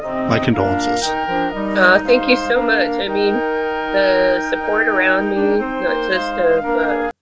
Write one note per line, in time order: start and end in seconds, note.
0.00 0.52 C3
0.00 0.52 C4
0.00 0.52 D#4
0.00 0.51 D#5
0.52 1.03 A#2
0.52 0.99 D4
0.52 2.04 A#4
0.52 1.01 F5
0.99 1.27 D#3
0.99 1.25 D#4
0.99 1.50 G5
1.27 1.52 F3
1.27 1.53 D4
1.50 2.03 G3
1.50 2.53 D#4
1.50 2.01 D#5
2.03 2.53 G#3
2.03 2.54 C5
2.03 3.06 F5
2.53 3.04 A#3
2.53 3.04 D4
2.53 5.59 A#4
3.05 4.58 D#3
3.05 6.60 D#4
3.05 6.11 G5
4.58 5.34 D#4
5.34 5.58 D4
5.58 5.83 C4
5.58 6.61 C5
5.85 6.11 A#3
6.11 6.64 G#3
6.11 7.11 F5
6.60 7.11 A#3
6.60 7.11 D4
6.60 6.87 A#4
6.87 7.11 G#4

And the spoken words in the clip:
my condolences. Uh, thank you so much. I mean, the support around me, not just of, uh,